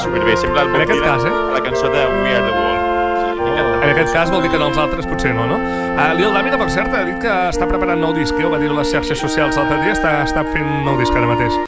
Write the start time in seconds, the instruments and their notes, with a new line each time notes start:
0.00 bassoon F3, clarinet F4, oboe A#4, flute C5
0.44 oboe A4
0.85 bassoon A#3, oboe A#4, flute D5
1.26 bassoon A3
1.67 bassoon A#3, clarinet G4, oboe C5, flute E5
2.09 bassoon G3
2.50 bassoon A3, clarinet F4, flute F5
3.35 bassoon A#3, oboe D5, flute G5
4.18 bassoon C4, clarinet E4, oboe C5
4.59 flute F5
4.98 bassoon F3, clarinet C4, oboe A4
7.51 bassoon A#3, clarinet D4, oboe A#4
9.16 clarinet D#4, bassoon D#4, flute G5
10.44 flute G#5
10.82 bassoon D4, clarinet F4, flute A#5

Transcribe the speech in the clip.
superbé. Sembla el Bob Dylan cas, eh? a la cançó de We Are The Wall. Sí, que Oh. En aquest cas vol dir que en els altres potser no, no? Uh, Lil Dami, que per cert, ha dit que està preparant nou disc, eh? Ho va dir a les xarxes socials l'altre dia, està, està fent nou disc ara mateix.